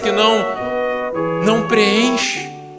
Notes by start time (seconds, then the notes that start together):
0.00 A#3 F#4 C#5 E5
0.55 B3 B4 D#5
1.12 E3 G#4 C#5
1.68 F#3 F#4 A#4
1.95 E4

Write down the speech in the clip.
que não não preenche.